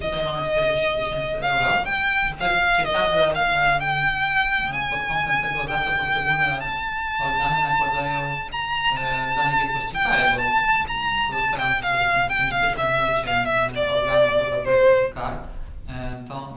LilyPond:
\new Staff \with { instrumentName = "violin" } { \time 4/4 \tempo 4 = 127 dis''2. f''4 | g''4 f''4 dis''4 f''4 | g''2 gis''2 | g''2 a''2~ |
a''2 ais''4 a''4~ | a''4 g''4 a''4 ais''4 | a''8 g''8 f''4 g''8 f''8 e''4 | f''8 e''8 d''2 c''4 | }